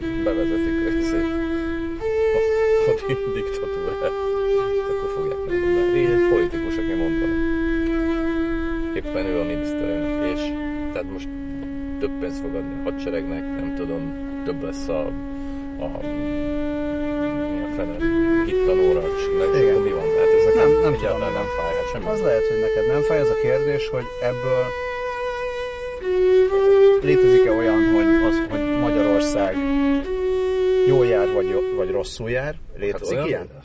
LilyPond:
\new Staff \with { instrumentName = "viola" } { \time 4/4 \tempo 4 = 60 e'2 a'4 g'4~ | g'4. f'4 e'4.~ | e'4 d'2 cis'4~ | cis'1 |
d'2 e'8 fis'8 g'4 | a'4 b'4 a'2 | b'2 fis'8 g'8 fis'8 e'8~ | e'8 d'4 cis'8 fis'2 | }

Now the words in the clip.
bevezetik a, a, a di- diktatúrát. Hát akkor fogják megmondani. Így egy politikus, aki mond valamit. Éppen ő a miniszterelnök, és tehát most több pénzt fog adni a hadseregnek, nem tudom, több lesz a, a milyen fene hittanóra, és, Igen. akkor mi van? Hát ez nekem Nem- nem egyáltalán tudom, mi nem fáj, hát semmi. az lehet, hogy neked nem fáj, az a kérdés, hogy ebből létezik-e olyan, hogy, az, hogy Magyarország jól jár, vagy, vagy rosszul jár? Létezik hát olyan, ilyen?